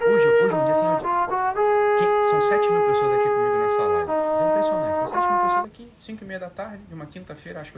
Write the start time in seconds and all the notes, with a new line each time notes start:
0.00 A#4
0.51 D#4
1.03 F4
1.30 F#4
1.55 G#4
4.07 D#4
5.13 F4